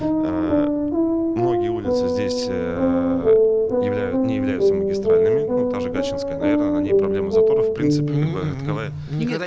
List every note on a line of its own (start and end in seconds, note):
0.00 0.46 D#4
0.48 0.91 D4
0.91 1.37 E4
1.37 1.83 F4
1.84 2.76 B3
2.76 3.22 C4
3.23 3.69 A3
3.70 4.11 B3
4.11 4.57 C4
4.58 5.04 G3
5.04 5.47 A3
5.47 5.93 B3
5.94 6.40 C#4
6.40 6.86 D4
6.87 7.30 G3
7.30 7.76 A3
7.78 8.24 D3